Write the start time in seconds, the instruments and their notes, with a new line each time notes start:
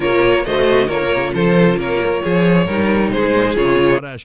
0.00 cello A#3, viola F4, violin A#4 C#5
0.45 cello A3, viola F#4, violin C5 D#5
0.86 cello A#3, viola F4, violin A#4 C#5
1.34 cello F3, violin A4 C5
1.76 cello A#3, violin A#4 C#5
2.23 cello F3, violin G#4
2.65 cello G3, viola D#4, violin A#4
3.11 cello G#3, violin G#4 C5
3.55 cello C#3, viola F4, violin C#5